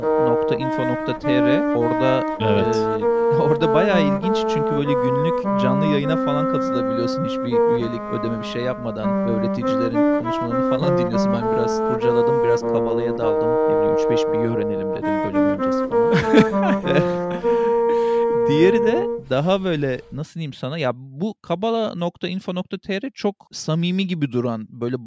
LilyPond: \new Staff \with { instrumentName = "bassoon" } { \time 4/4 \tempo 4 = 100 dis4 dis'4 d'4 dis'4 | a4 ais4 a8 g8 a4 | b4 g4 c'2~ | c'8 ais8 gis2 g4 |
c'8 d'8 e'8 c'8 f8 g8 a4 | ais4 ais,4 dis2~ | dis4 dis'8 d'8 c'8 ais8 a8 g8 | f4 ais2. | }